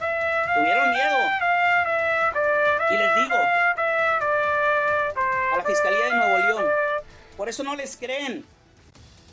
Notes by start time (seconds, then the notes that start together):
0.00 E5
0.47 F5
0.94 G5
1.40 F5
1.85 E5
2.34 D5
2.78 E5
3.29 F5
3.76 E5
4.20 D5
5.16 C5
5.64 D5
6.09 F5
6.57 D5